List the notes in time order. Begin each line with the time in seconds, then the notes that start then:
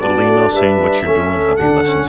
0.00 B3 D4 F#4 D5
0.25 A3
0.52 G3 B4 E5
1.06 A3 C#4 A4
1.56 D3 D4 F#5
1.85 C#4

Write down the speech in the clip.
little email saying what you're doing, how the lessons